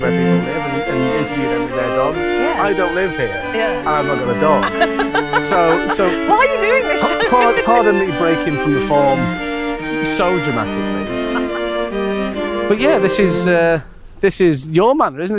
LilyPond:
<<
  \new Staff \with { instrumentName = "violin" } { \time 4/4 \tempo 4 = 141 f''1 | dis''4 f''4 g''2~ | g''4 fis''4 e''2 | fis''2 e''2 |
f''4 g''4 a''4 g''4~ | g''4 f''2 g''4 | f''4 dis''2 d''4 | dis''4 d''4 c''2 | }
  \new Staff \with { instrumentName = "violin" } { \time 4/4 a'4 ais'4 c''4 ais'4 | c''4 ais'2. | b'4 fis'4 b'4 a'4~ | a'2. cis''4 |
d''4 c''2 d''4 | g'4 c''4 ais'2~ | ais'2 f'2 | g'4 f'4 g'4 f'4 | }
  \new Staff \with { instrumentName = "viola" } { \time 4/4 c'4 d'4 f'8 dis'8 d'4 | g'4 f'4 dis'2 | d'2. cis'4 | d'2 e'4 a'4~ |
a'4 g'4 f'4 d'4 | dis'2 d'4 dis'4 | d'2 c'4 ais4~ | ais8 c'8 d'8 ais8 g8 c'16 g16 a4 | }
  \new Staff \with { instrumentName = "cello" } { \time 4/4 f4 ais4 a4 ais4 | c'4 d'4 dis'2 | b4 a4 g4 a4 | d4 d'4 cis'4 a4 |
d'4 e'4 f'4 b4 | c'8 g8 gis8 f8 ais4 dis4 | ais4 g4 a4 ais4 | g4 gis4 dis4 f4 | }
>>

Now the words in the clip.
where people live and, and interview them with their dogs. Yeah. I don't live here. Yeah. And I've not got a dog. so, so Why are you doing this show? pardon, pardon me breaking from the form so dramatically. But yeah, this is uh, this is your manor, isn't it?